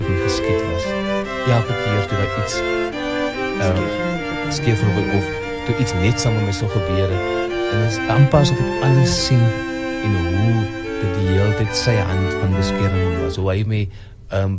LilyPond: <<
  \new Staff \with { instrumentName = "violin" } { \time 4/4 \tempo 4 = 144 c''2 d''4 e''4 | f''4 e''4 f''4 g''4~ | g''4 f''2 g''4~ | g''4 f''2. |
d''4 f''4 g''2 | a''2 g''2~ | g''2. fis''4 | g''4 fis''4 e''2 | }
  \new Staff \with { instrumentName = "violin" } { \time 4/4 g'4 a'8 c''4 b'8 c''4 | d''4 c''2 d''4 | g'4 c''4 ais'2~ | ais'1~ |
ais'4 c''4 d''4 c''4~ | c''1~ | c''2 a'2 | b'4 fis'4 b'4 a'8 g'8 | }
  \new Staff \with { instrumentName = "viola" } { \time 4/4 e'2 g'2~ | g'2 f'4 d'4 | dis'2 d'4 dis'4~ | dis'4 d'2. |
g'4 f'2 e'4 | f'2 e'2~ | e'2. d'4~ | d'2. cis'4 | }
  \new Staff \with { instrumentName = "cello" } { \time 4/4 c'8 b8 a4 g4 c'4 | b4 c'8 ais8 a4 b4 | c'8 g8 gis8 f8 ais4 dis8 f8 | g8 dis8 ais2.~ |
ais4 a4 ais4 c'4 | f8 g8 a8 f8 c'2~ | c'2 cis'4 d'4 | b4 a4 g4 a4 | }
>>